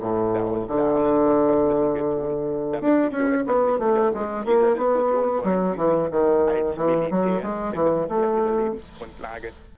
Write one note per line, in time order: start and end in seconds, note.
0.00 0.66 A2
0.67 2.80 D3
2.80 3.11 D4
3.11 3.44 C#4
3.46 3.79 B3
3.79 4.11 A3
4.14 4.45 G#3
4.45 4.76 A#3
4.76 5.42 B3
5.43 5.76 F#3
5.76 6.09 E3
6.10 6.76 D#3
6.76 7.08 E3
7.10 7.42 F#3
7.42 7.74 G#3
7.74 8.06 E3
8.08 8.74 A3